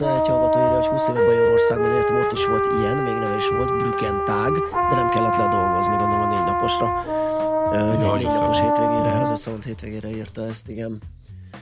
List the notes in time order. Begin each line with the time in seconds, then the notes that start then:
0.00 D#4
1.15 A#4
1.74 G#4
2.34 G4
4.74 F4
7.05 D#4
8.22 D4